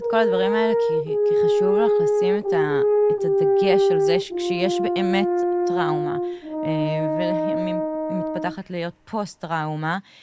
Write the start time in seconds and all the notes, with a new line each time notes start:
0.00 A#4
1.06 G#4
2.43 G4
2.66 G#4
3.17 G4
4.30 F4
6.42 D#4